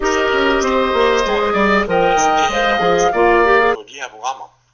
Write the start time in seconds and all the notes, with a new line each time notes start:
0.00 D#4 G4 A#4 D#5
0.32 C#4
0.61 C4 C5
0.93 A#3
1.24 G#3 G#4
1.53 G3 D5
1.87 F3 A#4 D#5 G5
2.15 D#3
2.49 G#3 C5 F5
2.79 F3 G#4
3.12 A#3 F4 D5
3.45 G4
3.60 G#4